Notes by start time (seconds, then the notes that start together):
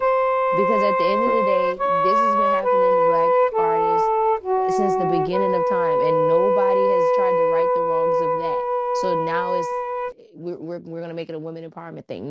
0.00 C5
1.77 C#5
2.62 B4
3.51 A4
4.40 F#4
5.30 B4